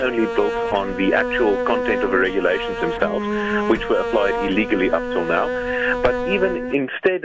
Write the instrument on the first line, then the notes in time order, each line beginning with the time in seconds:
cello
0.00 A#3
0.76 B3
2.25 A#3
3.00 G#3
3.76 A#3
4.52 B3